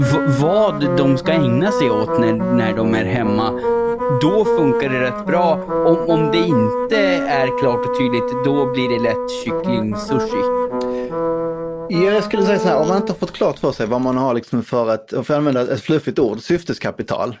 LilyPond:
\new Staff \with { instrumentName = "bassoon" } { \time 4/4 \tempo 4 = 146 cis'4 gis4 f4 fis4 | b4 e8. fis4 fis,4 b,16~ | b,8. ais4 b4 ais4 gis16~ | gis8. fis4 e4 a4 b16~ |
b8. cis'4 b2~ b16~ | b2. e8 fis8 | gis8 a8 b4 b,4 e4~ | e4 gis4 a2 | }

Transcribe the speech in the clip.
vad de ska ägna sig åt när, när de är hemma, då funkar det rätt bra. Om, om det inte är klart och tydligt, då blir det lätt kyckling-sushi. Jag skulle säga så här, om man inte har fått klart för sig vad man har liksom för ett, för att använda ett fluffigt ord, syfteskapital.